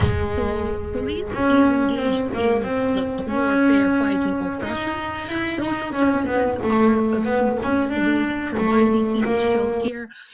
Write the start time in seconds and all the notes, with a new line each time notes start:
0.00 G#3
1.33 C#4
1.96 C4
2.34 A#3
2.63 C4
3.28 C#4
4.62 D#4
5.28 E4
5.60 D#4
5.93 C#4
6.26 B3
6.63 A3
7.25 B3
7.62 C#4
7.89 D4
8.57 A3
9.24 A#3